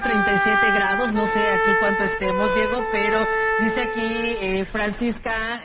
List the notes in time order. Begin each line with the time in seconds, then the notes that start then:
0.00 G4
1.14 A4
2.21 B4
2.77 A4